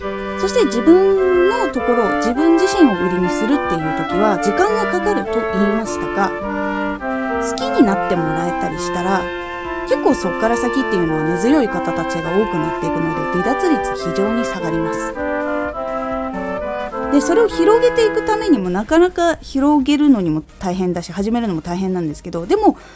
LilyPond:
<<
  \new Staff \with { instrumentName = "flute" } { \time 4/4 \tempo 4 = 103 d''2 e''4 f''4 | g''4 a''4 g''4 f''4 | e''8 f''16 g''16 e''4 d''2 | e''4 f''4 g''4 a''4~ |
a''2. g''4~ | g''4 a''2 g''4 | e''4 c''4 d''4 e''4 | d''4 c''4 b'2 | }
  \new Staff \with { instrumentName = "oboe" } { \time 4/4 b'2 c''4 d''4 | c''4. f''8 d''8 e''4 d''8~ | d''4 cis''4 a'4 ais'4 | g'4 c''8 a'8 ais'8 c''4.~ |
c''4 d''2. | c''2 d''2 | c''4. a'8 g'8 f'8 e'4 | a'8 b'8 e'8 fis'8 gis'2 | }
  \new Staff \with { instrumentName = "clarinet" } { \time 4/4 g'2. a'4 | g'4 f'4. e'8 f'8 a'8 | ais'8 e'8 a'8 g'8 f'4 d'4 | c'4. f'4 e'8 f'4~ |
f'1 | e'4 f'2 g'4~ | g'4 e'4 d'4 c'4~ | c'8 b8 c'8 d'8 e'2 | }
  \new Staff \with { instrumentName = "bassoon" } { \time 4/4 g2 c'4 b8 d'8 | e'4 f'8 d'8 b8 cis'8 d'4 | g4 a4 d4 g4 | c'8 ais8 a8 f8 c'4 f4 |
f'8 e'8 d'8 c'8 ais8 a8 ais4 | c'4 f'8 e'8 d'8 c'8 b4 | c'4 a4 b4 c'4 | fis8 gis8 a4 e2 | }
>>